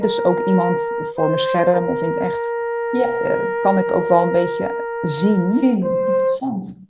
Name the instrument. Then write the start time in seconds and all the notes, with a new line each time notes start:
horn
0.00 A#4
1.15 C5
1.73 A#4
5.81 C5